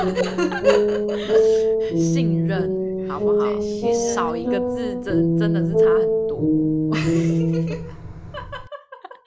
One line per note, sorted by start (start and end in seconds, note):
0.00 0.62 F#3
0.62 1.25 G#3
1.26 1.90 A3
1.90 2.54 E3
2.54 3.18 F#3
3.18 3.82 G#3
3.82 4.44 A#3
4.44 5.08 B3
5.09 5.72 E3
5.72 6.36 A3
6.38 7.02 D#3
7.03 7.67 E3